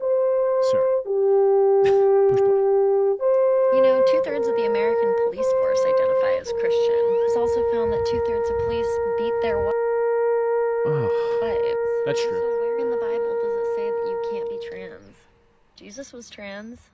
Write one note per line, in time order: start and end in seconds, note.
0.00 1.05 C5
1.05 3.19 G4
3.19 4.26 C5
4.27 5.34 A#4
5.36 6.43 C5
6.46 15.03 A#4